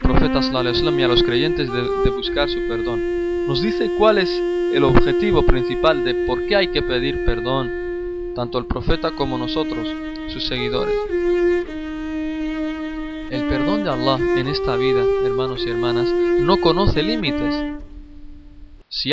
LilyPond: \new Staff \with { instrumentName = "viola" } { \time 4/4 \tempo 4 = 108 c'4 f'2 g'4 | f'1~ | f'1~ | f'1 |
dis'2. gis'4 | f'4 dis'2. | d'4 dis'8 f'8 g'2 | f'2~ f'8 dis'8 d'4 | }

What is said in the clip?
profeta y a los creyentes de, buscar su perdón. Nos dice cuál es el objetivo principal de por qué hay que pedir perdón, tanto el profeta como nosotros sus seguidores. El perdón de Allah en esta vida, hermanos y hermanas, no conoce límites. Si